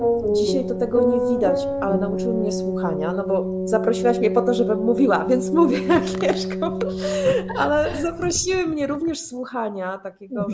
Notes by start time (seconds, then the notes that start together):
0.00 A#3
0.22 G#3
0.45 F#3
0.94 B3
1.43 C#4
1.88 F#3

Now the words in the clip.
Dzisiaj to tego nie widać, ale nauczyły mnie słuchania, no bo zaprosiłaś mnie po to, żebym mówiła, więc mówię Agnieszko, ale zaprosiły mnie również słuchania, takiego mhm.